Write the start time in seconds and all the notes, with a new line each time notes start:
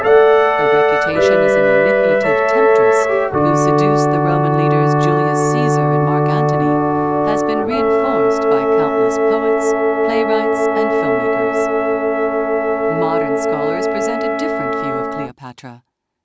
0.00 A3 A4 D5 F#5
1.14 G3 B4 E5
2.22 A3 A4 C#5
3.08 G4
3.32 D3 F#4 A4 D5
6.56 D4
7.66 A3 C#4 E5